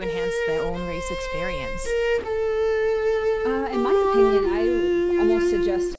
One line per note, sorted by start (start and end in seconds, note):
0.01 0.74 A#4
0.74 1.85 C5
1.85 2.22 A#4
2.24 3.72 A4
3.72 4.43 G4
4.43 5.91 F4